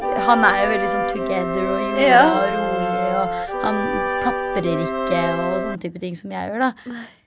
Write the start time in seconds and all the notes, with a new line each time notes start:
0.00 B3 G4 D5 G5
0.58 F5
1.13 C4 C5 E5
2.28 F3 A4 F5
3.46 B3 G4 D5 G5
4.62 C4 C5 E5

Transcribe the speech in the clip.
Han er jo veldig sånn together og jorda Ja. og rolig, og han plaprer ikke og sånne type ting som jeg gjør, da.